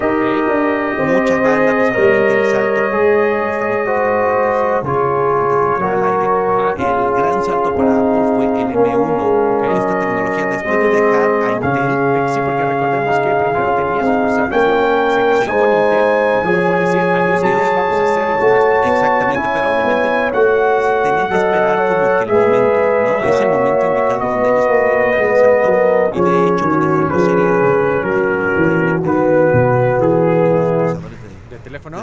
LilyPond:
<<
  \new Staff \with { instrumentName = "trumpet" } { \time 4/4 \tempo 4 = 62 dis''1~ | dis''4 cis''2 f''4~ | f''2 dis''2 | f''2. g''4 |
gis''2 a''2 | gis''4 fis''2 e''4~ | e''4 dis''2 cis''4 | b'4 ais'4 b'4 gis'4 | }
  \new Staff \with { instrumentName = "horn" } { \time 4/4 ais'4 c''4 cis''2 | c''4 gis'4 ais'4 gis'4~ | gis'4 ais'2 gis'4~ | gis'2. ais'4 |
c''4 cis''2.~ | cis''2 dis''8 cis''8 b'4 | cis''4 b'4. ais'8 gis'8 fis'8 | gis'4 fis'2~ fis'8 e'8 | }
  \new Staff \with { instrumentName = "trombone" } { \time 4/4 g'4. gis'8 ais'4 gis'4 | fis'4 f'4 fis'4 f'4 | dis'4 cis'2 c'4 | cis'4. dis'8 f'8 dis'8 cis'4 |
dis'4 gis'2 fis'4 | e'4 fis'4 a'4 gis'4 | fis'2 b4 cis'4~ | cis'2 b2 | }
  \new Staff \with { instrumentName = "tuba" } { \time 4/4 dis'8 d'8 c'4 g4 gis4~ | gis4 cis4 fis4 cis'4 | c'4 ais8 gis8 fis4 gis4 | cis2 cis'8 c'8 ais4 |
gis4 f4 fis8 gis8 a8 b8 | cis'8 b8 a4 fis4 gis4 | ais4 b8 ais8 gis8 fis8 f8 dis8 | f8 cis8 fis8 e8 dis8 b,8 e4 | }
>>